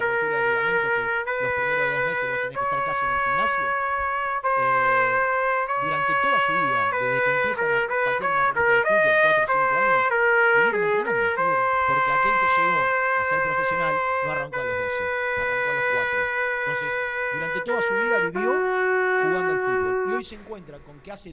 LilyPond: \new Staff \with { instrumentName = "trumpet" } { \time 4/4 \tempo 4 = 95 ais'2 b'2 | cis''2. c''4~ | c''4 cis''2 b'4 | ais'8 b'8 cis''8 ais'8 dis''4 c''4 |
ais'4 gis'8 ais'8 c''2~ | c''2. b'4~ | b'1 | ais'4 fis'2. | }